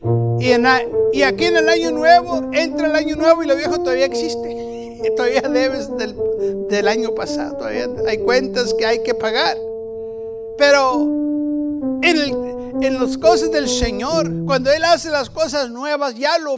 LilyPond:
\new Staff \with { instrumentName = "tuba" } { \time 4/4 \tempo 4 = 132 ais,4 ais4 a8 g8 a4 | b4 c'4 d'4 e'4 | f'4 ais2 a4 | d'8 cis'8 b8 a8 g4 a4 |
d'8 cis'8 b8 a8 g4 a4~ | a1 | d'2 c'4 b4 | c'4 a4 b4 e4 | }